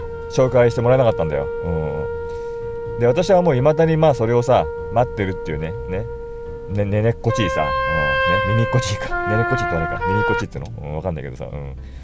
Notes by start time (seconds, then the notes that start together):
0.00 A#4
7.28 C5
9.09 F4
9.99 A#4